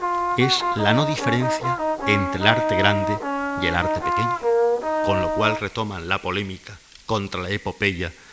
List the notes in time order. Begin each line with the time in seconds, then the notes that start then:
0.00 F4
0.39 F#4
0.60 F4
0.77 D#4
1.19 C#4
1.40 D#4
1.63 F4
1.78 D#4
2.00 C#4
2.40 D#4
3.22 C#4
3.80 D#4
4.01 F4
4.41 A#3
4.81 D#4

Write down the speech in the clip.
es la no diferencia entre el arte grande y el arte pequeño, con lo cual retoman la polémica contra la epopeya